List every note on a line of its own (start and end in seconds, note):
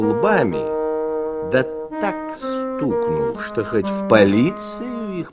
0.00 0.48 A#3
0.49 1.90 D#3
1.90 2.37 D#4
2.40 2.88 C4
2.88 3.33 A#3
3.33 3.81 G#3
3.81 4.29 G3
4.29 5.25 G#3